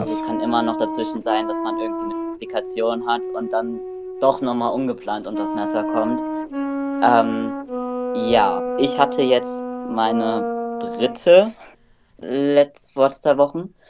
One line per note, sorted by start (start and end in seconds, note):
0.00 1.18 D#4
1.21 2.36 E4
2.36 5.28 F#4
5.28 6.46 D#4
6.47 7.64 C#4
7.65 9.99 B3
9.99 11.17 A#3